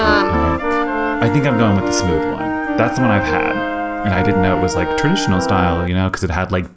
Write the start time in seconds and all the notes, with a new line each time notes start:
0.00 D4 F4 A4 D5
0.29 C4 E4
0.57 A#3 D4 D5 F5
0.86 A3 C5
1.18 A#3 A#4
1.46 C4 D#4
1.77 D4 F4
2.06 A#3 D4
2.37 D#4 G5
2.65 D4
2.96 C4 C5
3.25 A#3
3.54 G#3 F5
4.12 A#3 D4 A#4
4.69 D#3 D#4 G5
5.00 D4
5.29 E3 C4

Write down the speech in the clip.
um, All right. I think I'm going with the smooth one. That's the one I've had, and I didn't know it was like traditional style, you know, because it had like